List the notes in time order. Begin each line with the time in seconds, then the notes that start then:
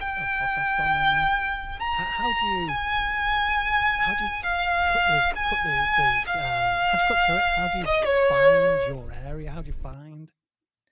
0.00 G5
1.79 A#5
2.68 G#5
4.42 F5
5.35 G#5
6.26 F5
7.85 D#5
8.04 C#5